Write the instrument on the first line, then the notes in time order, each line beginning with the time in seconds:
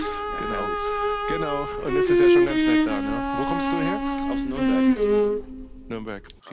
viola
0.00 G#4
1.87 F#4
2.06 F4
2.48 D#4
2.87 C#4
4.56 C4
4.96 G#3